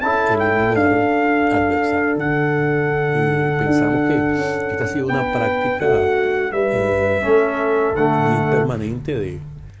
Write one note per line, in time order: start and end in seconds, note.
0.00 0.74 C#4
0.00 0.75 E4
0.00 5.09 A4
0.00 0.36 A5
0.39 0.75 G5
0.74 2.16 D4
0.74 7.21 D4
0.74 2.19 F5
2.16 3.60 D3
2.16 5.08 F#5
3.65 4.35 D4
4.35 5.07 C#4
5.07 5.79 B3
5.07 5.80 B4
5.07 5.80 G5
5.80 6.52 A3
5.80 6.52 F#4
5.80 6.52 F#5
6.52 7.24 G3
6.52 7.24 B4
6.52 7.95 E5
7.21 7.94 A3
7.21 7.94 C#4
7.21 8.69 A4
7.94 8.67 D3
7.94 8.70 A3
7.94 8.68 F#5